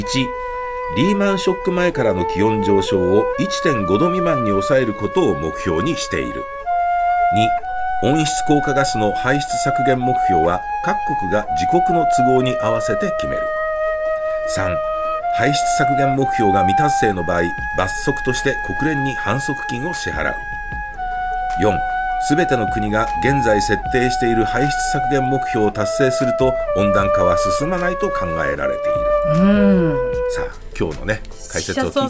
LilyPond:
\new Staff \with { instrumentName = "flute" } { \time 4/4 \tempo 4 = 63 b'2 a'4 b'8 cis''8 | d''4 cis''2 f''4 | fis''2 f''8 fis''8 gis''4 | fis''8 f''8 dis''2. |
f''4 g''4 gis''2~ | gis''2 fis''2 | gis''4 fis''2 e''4 | d''4 cis''4 d''4 b'4 | }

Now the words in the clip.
1、リーマンショック前からの気温上昇を1.5度未満に抑えることを目標にしている。2、温室効果ガスの排出削減目標は各国が自国の都合に合わせて決める。3、排出削減目標が未達成の場合、罰則として国連に反則金を支払う。4、すべての国が現在設定している排出削減目標を達成すると温暖化は進まないと考えられている。さあ、今日のね、解説を聞いてると。